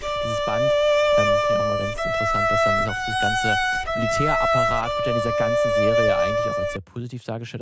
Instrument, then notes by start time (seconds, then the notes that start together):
violin
0.01 D5
1.97 E5
2.88 F#5
3.85 E5
4.83 D5